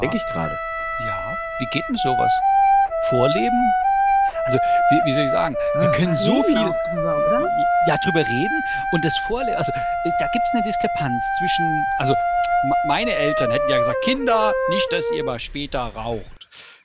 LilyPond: \new Staff \with { instrumentName = "flute" } { \time 4/4 \tempo 4 = 125 e''1 | fis''4 g''4 e''4 fis''4 | g''4 e''8 f''4 e''4 d''8~ | d''8 e''2 d''4 f''8~ |
f''8 g''2. f''8~ | f''2. g''4~ | g''4 f''2 dis''4 | d''4 c''8 ais'8 c''4 ais'4 | }